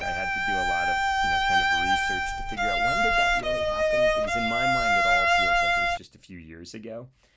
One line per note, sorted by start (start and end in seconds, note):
0.00 2.56 G5
2.56 3.42 F5
3.42 4.27 D#5
4.27 5.97 F5